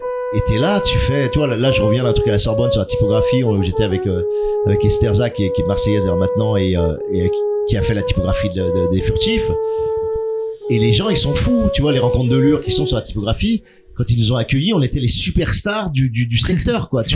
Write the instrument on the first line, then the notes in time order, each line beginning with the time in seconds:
horn
0.00 B4
1.64 C5
2.00 G#4
2.44 C#5
2.88 B4
3.45 A4
3.57 G#4
3.72 A4
3.89 F#4
4.07 G#4
5.31 B4
6.75 A4
6.97 G#4
7.76 A#4
7.98 B4
8.13 C#5
8.57 B4
8.96 A4
10.60 G#4
11.04 A#4
11.22 B4
11.42 C#5
11.85 B4
12.27 A#4
12.63 F#4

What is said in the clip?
Et t'es là, tu fais, tu vois, là, là, je reviens d'un truc à la Sorbonne sur la typographie. J'étais avec euh, avec Esther Zah, qui est, qui est marseillaise d'ailleurs maintenant et, euh, et qui a fait la typographie de- de- des furtifs. Et les gens, ils sont fous, tu vois, les rencontres de Lure qui sont sur la typographie. Quand ils nous ont accueillis, on était les superstars du, du, du secteur, quoi, tu